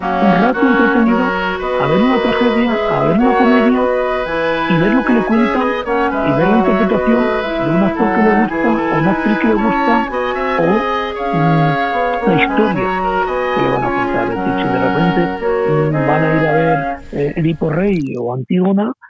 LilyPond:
<<
  \new Staff \with { instrumentName = "flute" } { \time 4/4 \tempo 4 = 113 fis'4 cis''2 dis''4~ | dis''4 e''4 fis''8 e''8 dis''4 | gis''2. fis''8 e''8 | fis''8 e''8 dis''4 e''4 fis''4 |
gis''2 a''4 gis''4~ | gis''4 f''2 fis''8 gis''8 | ais''4 gis''2 fis''4~ | fis''4 cis''4 dis''4 f''4 | }
  \new Staff \with { instrumentName = "oboe" } { \time 4/4 cis'4 fis'4 ais'4 b'4~ | b'2 cis''4 b'4~ | b'2 e''8 dis''8 cis''8 b'8~ | b'8 cis''8 b'2 a'4 |
gis'8 a'8 b'4 cis''4 dis''8 e''8 | dis''4 cis''2~ cis''8 b'8 | cis''8 ais'8 dis''4 cis''8 gis'8 ais'4~ | ais'2 gis'2 | }
  \new Staff \with { instrumentName = "clarinet" } { \time 4/4 ais4 cis'4 fis'2~ | fis'4 gis'4 fis'2 | e'4. fis'8 gis'4 cis'4 | fis'2 e'4. dis'8 |
e'2. fis'4 | gis'2. cis'4 | fis'2 f'4 cis'4~ | cis'4 fis'4 dis'4 cis'4 | }
  \new Staff \with { instrumentName = "bassoon" } { \time 4/4 fis4 ais4 fis4 b4 | ais4 gis4 ais4 b4 | e4 e'8 dis'8 cis'8 b8 ais8 gis8 | fis4 b8 a8 gis4 fis4 |
e4 dis'4 cis'4 b8 c'8~ | c'4 cis'4. b8 ais8 gis8 | fis4 b4 cis'4 fis4~ | fis4 ais4 c'4 cis'4 | }
>>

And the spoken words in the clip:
un rato entretenido, a ver una tragedia, a ver una comedia y ver lo que le cuentan y ver la interpretación de un actor que le gusta o una actriz que le gusta o la historia que le van a contar. Es decir, si de repente mm, van a ir a ver eh, Edipo Rey o Antígona,